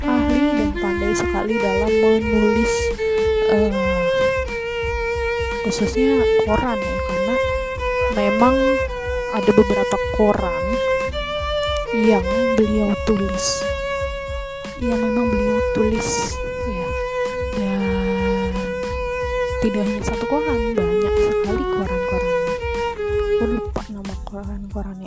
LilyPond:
\new Staff \with { instrumentName = "violin" } { \time 4/4 \tempo 4 = 81 d'4 f'4 ais'8 a'8 ais'4 | a'4 c''4 ais'2 | a'8. ais'16 c''4. b'8 c''4 | b'2 c''4 d''4 |
ais'8 c''8 cis''2. | b'4. ais'8 b'2 | ais'4 b'2 ais'4 | gis'4 fis'8 b'4 ais'8 gis'4 | }